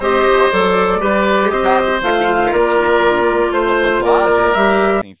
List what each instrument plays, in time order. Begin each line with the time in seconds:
0.00 bassoon C4, clarinet G4, oboe C5, flute D#5
0.51 bassoon F#3, clarinet A4, flute D5
1.00 bassoon G3, clarinet G4, oboe B4
1.49 bassoon C4, oboe C5, flute D#5
2.02 bassoon A3, clarinet F4, flute F5
2.51 bassoon A#3, oboe A#4, flute D5
3.51 bassoon A3, flute C5, oboe C5
4.03 bassoon A#3, oboe A#4, flute D5
4.53 bassoon G3, clarinet G4, flute E5